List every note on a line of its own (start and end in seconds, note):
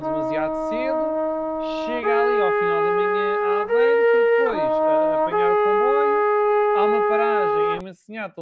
0.00 2.02 D#4
2.02 3.67 G#4
3.68 4.50 A#4
4.52 5.31 D#4
5.31 7.77 G#4